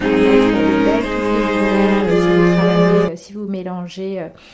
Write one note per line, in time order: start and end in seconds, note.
0.00 1.02 G#2
0.00 0.52 C4
0.00 1.02 D#4
0.00 0.53 G#4
0.52 1.04 C#4
0.52 1.01 A#4
1.01 1.53 G#3
1.01 2.07 D#4
1.01 3.08 G#4
1.01 2.04 C5
1.53 2.05 G3
2.05 3.08 F3
2.05 2.57 F4
2.05 3.08 D5
2.57 3.08 G#3